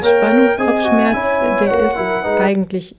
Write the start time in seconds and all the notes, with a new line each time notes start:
0.00 A#3 A#4 C#5 G5
0.57 C4 G#4 D#5 G#5
0.83 F#4
1.13 C#4 E4 C#5
1.40 B3
1.66 A#3 F#4 F#5
1.95 F#3 E4 A#4
2.21 G#3 D#4 B4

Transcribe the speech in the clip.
Spannungskopfschmerz, der ist eigentlich